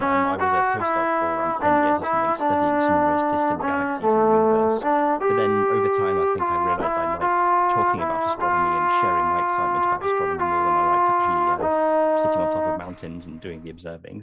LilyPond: \new Staff \with { instrumentName = "trombone" } { \time 4/4 \tempo 4 = 150 cis'4 fis'4 e'2 | d'4 e'4 d'2~ | d'4 cis'4 a2 | d'4 g'2. |
f'4 e'4 f'2 | e'4 f'2.~ | f'4 g'4 f'2~ | f'4 dis'2. | }